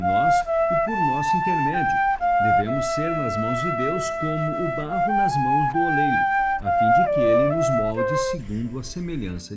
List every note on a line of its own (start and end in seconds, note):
0.00 0.44 F5
0.45 0.86 E5
0.86 1.73 A5
1.73 2.17 G5
2.19 2.64 F5
2.65 4.85 E5
4.88 5.08 F5
5.08 5.28 G5
5.28 5.72 G#5
5.73 6.61 G5
6.64 7.06 F5
7.06 7.49 D5
7.49 7.93 E5
7.95 8.39 C5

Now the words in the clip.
nós e por nosso intermédio. Devemos ser nas mãos de Deus como o barro nas mãos do oleiro, a fim de que ele nos molde segundo a semelhança